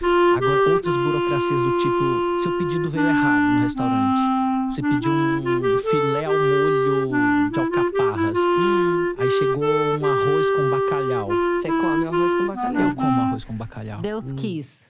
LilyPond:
\new Staff \with { instrumentName = "clarinet" } { \time 4/4 \tempo 4 = 144 f'4 g'4 f'2~ | f'2. d'4~ | d'4 c'2~ c'8 d'8 | e'4 f'8 g'8 a'4 g'4~ |
g'4 d'4 e'8 f'8 g'8 e'8 | f'2 g'4 a'4 | g'2. f'4 | e'4 f'4 b8 d'8 c'4 | }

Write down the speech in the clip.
Agora, outras burocracias do tipo, se o pedido veio errado no restaurante. Você pediu um filé ao molho de alcaparras. Hum, Aí chegou um arroz com bacalhau. Você come arroz com bacalhau. Eu como arroz com bacalhau. Deus quis.